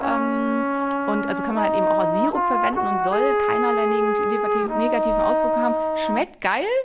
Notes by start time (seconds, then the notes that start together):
0.00 C#4
1.54 D#4
2.34 F4
2.75 F#4
3.11 G#4
4.68 D#4